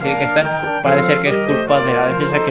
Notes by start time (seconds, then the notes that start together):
0.00 A#3 D4 A#4 F5
0.42 D#3 D#4 G5
0.64 D4
0.82 F3 C4 A4 F5
1.24 G3 G4 A#4 D#5
1.47 A3 C5
1.66 A#3 F4 D5
1.90 A#4
2.08 F3 C5
2.31 D#4 A4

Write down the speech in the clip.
tienen que estar, parece ser que es culpa de la defensa que